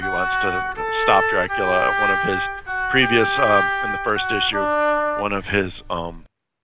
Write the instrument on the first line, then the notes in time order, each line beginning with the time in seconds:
oboe
0.00 F#4
0.76 A4
1.48 G4
2.66 F#4
3.00 G4
4.14 F#4
4.51 D4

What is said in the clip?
He wants to stop Dracula. One of his previous um, in the first issue, one of his um,